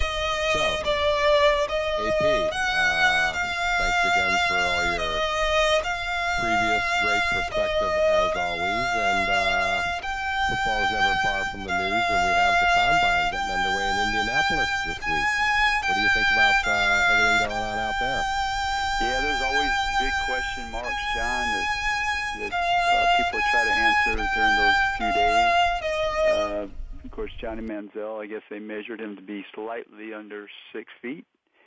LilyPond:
\new Staff \with { instrumentName = "violin" } { \time 4/4 \tempo 4 = 72 dis''4 d''4 dis''4 fis''4 | f''2 dis''4 f''4~ | f''4 dis''4 f''2 | g''2 f''2 |
g''2 gis''4 g''4 | f''4 g''2.~ | g''4 gis''2 f''4 | gis''4 g''4 f''4 dis''4 | }